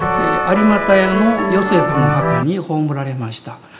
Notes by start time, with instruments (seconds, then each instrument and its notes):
0.00 double bass F#3, trombone F#4, trumpet A4, flute D5
0.54 double bass G#3, trombone E4, trumpet B4
1.10 double bass A3, flute C#5
1.37 double bass G3, trumpet A4
1.63 double bass F#3, trombone D4, flute D5
1.91 double bass D3, trombone F#4
2.18 double bass E3, trombone E4, trumpet G4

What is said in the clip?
有股屋のヨセフの墓に葬られました。